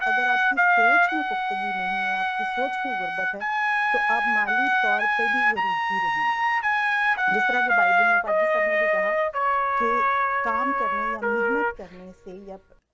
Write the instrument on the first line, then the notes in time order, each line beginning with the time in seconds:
trumpet
0.00 F#5
0.56 F5
1.07 F#5
3.39 G#5
4.46 F#5
4.99 G#5
5.56 A#5
6.62 G#5
7.16 F#5
7.69 F5
8.26 D#5
9.33 C#5
11.21 A#4